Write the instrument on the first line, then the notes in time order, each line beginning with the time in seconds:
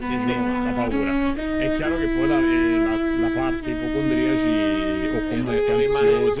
viola
0.00 B3
0.90 C#4
1.36 D#4
1.83 E4
3.62 D#4
5.46 G#4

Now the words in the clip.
sì, sì, ma- da paura. È chiaro che poi la, eh, la- la parte ipocondriaci o comunque Eh, rimane- ansiosi,